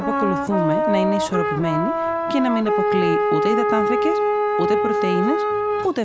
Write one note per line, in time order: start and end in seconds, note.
0.00 0.50 C#4
0.50 1.30 D#4
1.32 1.59 G#4
1.59 2.65 E4
2.65 5.86 G#4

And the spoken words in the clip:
που ακολουθούμε να είναι ισορροπημένη και να μην αποκλείει ούτε υδατάνθρακες ούτε πρωτεΐνες, ούτε